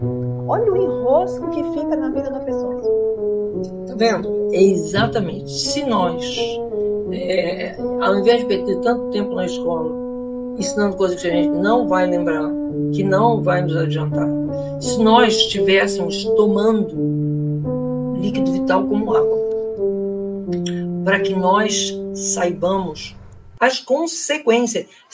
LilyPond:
\new Staff \with { instrumentName = "tuba" } { \time 4/4 \tempo 4 = 85 b,4 b4 e'8 dis'8 cis'8 b8 | a8 gis8 fis4 gis4 cis4 | cis'8 b8 ais8 gis8 fis4 b4~ | b2. cis'4 |
d'2 d2 | d'8 cis'8 b8 a8 g4 a4 | d4 b4 c'4 a4 | g4 f4 g2 | }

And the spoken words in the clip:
Olha o enrosco que fica na vida da pessoa. Tá vendo? É exatamente. Se nós, é, ao invés de perder tanto tempo na escola, ensinando coisas que a gente não vai lembrar, que não vai nos adiantar, se nós estivéssemos tomando líquido vital como água, para que nós saibamos as consequências.